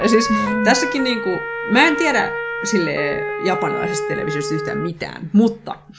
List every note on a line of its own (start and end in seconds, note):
0.00 0.46 C#5
0.46 0.95 B4
0.97 2.93 A#4
2.96 4.92 G#4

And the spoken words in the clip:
Ja siis tässäkin niinku, mä en tiedä sille japanilaisesta televisiosta yhtään mitään, mutta